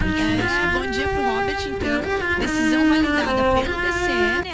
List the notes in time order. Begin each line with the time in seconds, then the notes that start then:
0.00 D#4
0.41 F4
0.79 G4
1.83 D4
2.03 G4
2.20 F4
2.45 D#4
3.04 D4
3.24 C4
3.66 F4